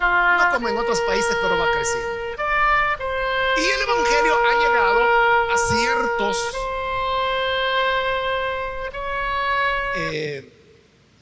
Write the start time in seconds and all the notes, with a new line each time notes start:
0.00 F4
0.61 A#4
2.37 D5
2.99 C5
3.86 A#4
6.53 C5
8.92 C#5